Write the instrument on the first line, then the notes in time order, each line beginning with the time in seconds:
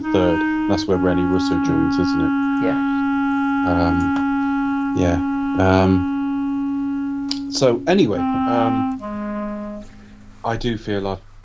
clarinet
0.00 D#4
0.86 C#4
8.13 C4
8.97 G#3